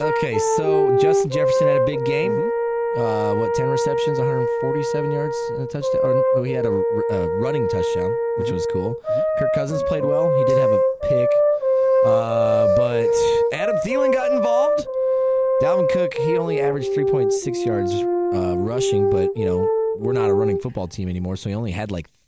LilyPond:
\new Staff \with { instrumentName = "horn" } { \time 4/4 \tempo 4 = 93 ais'8 a'8 g'4 c''4 ais'4~ | ais'1~ | ais'4 c''4 ais'2~ | ais'2 dis''4 cis''8 c''8~ |
c''4 d''4 c''4 d''4 | ais'4 dis''8 c''8 d''4 c''4~ | c''4 ais'8 gis'8 g'4 f'4~ | f'4 g'4 a'4 g'4 | }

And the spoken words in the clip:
Okay, so Justin Jefferson had a big game. Uh, what, 10 receptions, 147 yards and a touchdown? Or he had a, a running touchdown, which was cool. Kirk Cousins played well. He did have a pick. Uh, but Adam Thielen got involved. Dalvin Cook, he only averaged 3.6 yards uh, rushing, but, you know, we're not a running football team anymore, so he only had like